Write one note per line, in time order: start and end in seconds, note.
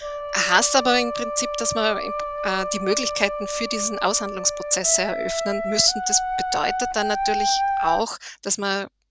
0.00 4.82 D5
4.82 5.86 E5
5.86 6.94 F#5
6.95 8.02 G5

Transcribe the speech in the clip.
Heißt aber im Prinzip, dass man die Möglichkeiten für diesen Aushandlungsprozess eröffnen müssen. Das bedeutet dann natürlich auch, dass man